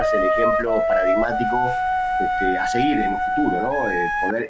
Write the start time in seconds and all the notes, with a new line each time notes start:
0.00 D#5
0.66 E5
1.28 F#5
3.70 G#5